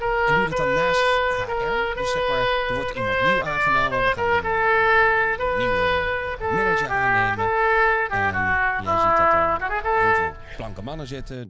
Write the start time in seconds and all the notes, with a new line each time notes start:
0.00 A#4
0.51 B4
1.47 A#4
1.95 B4
2.95 C5
3.45 D5
3.90 C5
4.17 A#4
4.43 A4
5.38 B4
6.40 A4
6.88 G4
7.37 A4
8.10 G4
8.32 F#4
8.85 E4
9.60 F#4
9.69 G#4
9.83 A4